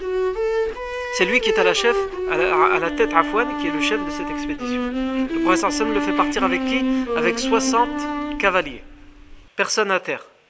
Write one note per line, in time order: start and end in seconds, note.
0.00 0.35 F#4
0.35 0.70 A4
0.75 1.40 B4
1.40 1.75 A4
1.75 2.10 G4
2.12 2.83 F#4
2.83 4.59 D4
4.59 4.91 B3
4.91 5.27 C4
5.29 5.64 E4
5.65 6.36 D4
6.37 7.06 C4
7.06 7.40 A#3
7.40 7.75 C4
7.76 8.46 D4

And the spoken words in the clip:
C'est lui qui est à la, chef, à la, tête Afwan, qui est le chef de cette expédition. Le professeur Sam le fait partir avec qui? Avec 60 cavaliers. Personne à terre.